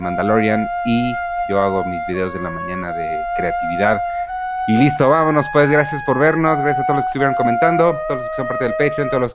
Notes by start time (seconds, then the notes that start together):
0.00 F5
2.13 C#5
2.85 F5
4.26 F#5
4.99 G#5
6.42 F#5
7.17 F5
7.82 D#5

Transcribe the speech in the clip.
Mandalorian y yo hago mis videos de la mañana de creatividad. Y listo, vámonos pues, gracias por vernos, gracias a todos los que estuvieron comentando, todos los que son parte del Patreon, todos los